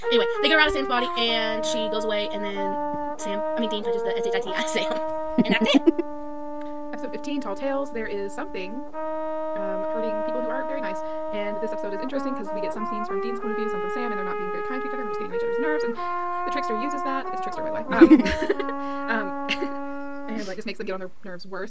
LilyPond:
\new Staff \with { instrumentName = "trombone" } { \time 4/4 \tempo 4 = 94 ais'8 gis'8 g'8 f'8 dis'2 | d'4 dis'4 ais4 dis'4~ | dis'4 d'2.~ | d'2 dis'2~ |
dis'2. cis'8 dis'8 | f'8 g'8 gis'2. | ais'4 f'2 fis'8 dis'8 | c'8 dis'8 cis'2. | }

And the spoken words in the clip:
Anyway, they get her out of Sam's body, and she goes away, and then Sam, I mean Dean punches the shit out of Sam, and that's it. Episode 15, Tall Tales. There is something um, hurting people who aren't very nice, And this episode is interesting because we get some scenes from Dean's point of view, some from Sam, and they're not being very kind to each other. They're just getting on each other's nerves. And the trickster uses that. It's a trickster, by the way. Um, um, and like just makes them get on their nerves worse.